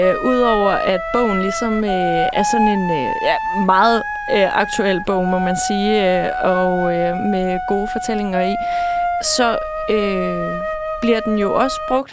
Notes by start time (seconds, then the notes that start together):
0.00 D#5
0.90 E5
1.85 F#5
2.33 G#5
2.73 A5
3.67 G#5
5.08 F#5
8.31 F5
9.22 D#5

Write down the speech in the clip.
øh, udover at bogen ligesom øh, er sådan en øh, ja, meget øh, aktuel bog, må man sige, øh, og øh, med gode fortællinger i, så øh, bliver den jo også brugt,